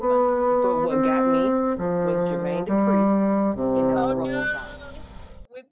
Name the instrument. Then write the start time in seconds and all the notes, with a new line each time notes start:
bassoon
0.00 B3
0.88 C4
1.78 F3
2.68 G3
3.55 C3